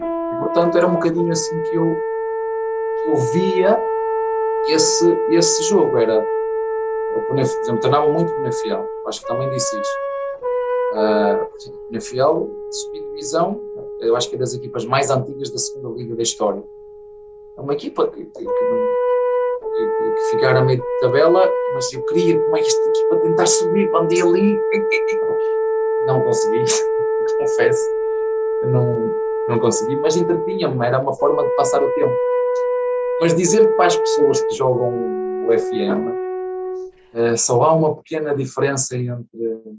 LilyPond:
\new Staff \with { instrumentName = "horn" } { \time 4/4 \tempo 4 = 52 e'4 a'2.~ | a'1 | cis''4 b'8 a'8 gis'2~ | gis'1 |
b'4 a'4 b'4 a'4~ | a'1~ | a'2. b'4~ | b'4 a'4 fis'2 | }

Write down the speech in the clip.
E, portanto, era um bocadinho assim que eu, que eu via esse, esse jogo. Era, por exemplo, treinava muito o Penafiel, acho que também disse isso. Uh, Penafiel, subir divisão, eu acho que é das equipas mais antigas da segunda liga da história. É uma equipa que, que, que que, ficar a meio de tabela, mas eu queria como é que esta equipa tentar subir, andei ali, não consegui, confesso, eu não, não consegui, mas entretinha-me, era uma forma de passar o tempo. Mas dizer para as pessoas que jogam o FM, uh, só há uma pequena diferença entre